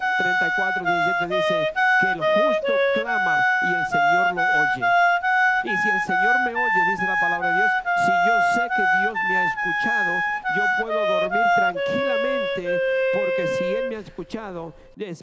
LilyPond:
\new Staff \with { instrumentName = "clarinet" } { \time 4/4 \tempo 4 = 138 fis''2 f''4 dis''4 | fis''4 dis''4 cis''4 fis''4~ | fis''4 f''4 fis''4 f''4 | fis''4 gis''4 fis''4 a''4 |
gis''4 fis''4 f''2 | fis''4 a''4 gis''2 | fis''4 dis''4 f''4 cis''4~ | cis''4 c''2. | }